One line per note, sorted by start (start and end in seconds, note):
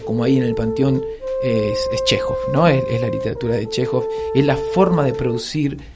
0.00 1.20 A4
1.20 3.34 C5
3.34 3.64 A#4
3.64 5.44 A4